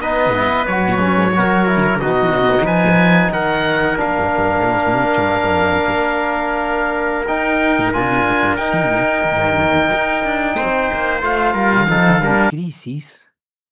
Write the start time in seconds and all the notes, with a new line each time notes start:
0.00 B3 D#4 B4 D#5
0.34 E4
0.66 F#3 F#4 C#5
0.98 C#4
1.34 F#4 A#4
1.66 E4
1.99 B2 D#4 F#4 D#5
2.62 F3 B4 G#5
3.31 D#3 A#4 F#5
3.95 A#3 D4 F5
7.27 D#4 G5
7.93 D4 F4 G#5
8.56 D#4 G5
9.24 D#3
9.92 D#4
10.24 D4
10.56 C4 C5
10.93 A#3
11.21 A3 F4 F5
11.53 G3 A#4
11.87 F3 D#4 A4
12.20 G3 D4 A#4